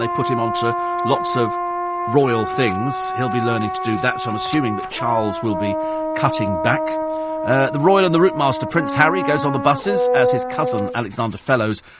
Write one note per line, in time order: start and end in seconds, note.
0.00 2.18 F4
2.19 4.91 F#4
4.95 5.46 E4
5.46 8.73 D#4
8.73 9.82 C#4
9.84 10.93 B3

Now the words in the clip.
they put him onto lots of royal things. He'll be learning to do that, so I'm assuming that Charles will be cutting back. Uh, the Royal and the Routemaster Prince Harry goes on the buses as his cousin Alexander Fellowes